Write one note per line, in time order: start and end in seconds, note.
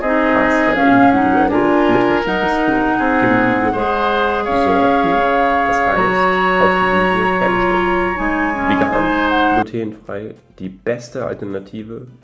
0.00 0.75 C4
0.00 0.75 D#4
0.00 1.48 G#4
0.00 0.74 D#5
0.75 1.12 C#4
0.75 1.48 C#4
0.75 1.11 F5
1.11 1.49 D#4
1.11 1.48 F#5
1.48 2.22 D4
1.48 2.24 F4
1.48 2.97 A#4
1.48 2.24 G#5
2.24 3.72 D#4
2.24 2.98 D#4
2.24 4.45 F#5
2.97 3.73 C4
2.97 3.71 G#4
3.72 4.47 G#3
3.72 5.92 G#4
3.72 4.44 C5
4.44 5.17 C#4
4.44 8.88 C#5
4.44 5.93 F5
5.17 5.91 C#3
5.92 8.16 F#3
5.92 7.40 F#4
5.92 8.17 A#5
7.43 8.15 F4
8.15 9.62 G#3
8.15 8.52 D#4
8.15 9.28 G#5
8.54 8.89 C#4
8.89 9.62 D#4
8.89 9.62 C5
9.28 9.62 F#5